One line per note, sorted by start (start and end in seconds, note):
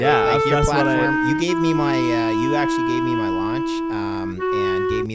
0.00 0.71 A4
0.71 1.44 D#4
1.45 4.34 E4
4.36 5.06 F#4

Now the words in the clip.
Yeah, like your that's what I- platform. you gave me my, uh, you actually gave me my launch, um, and gave me